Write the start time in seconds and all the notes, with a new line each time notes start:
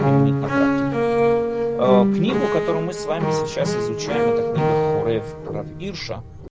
0.00 C#3
0.48 C#4
0.92 A#3
1.82 G3
2.31 G#3
3.21 D#3
3.63 G#3
4.10 A#3
4.56 D#3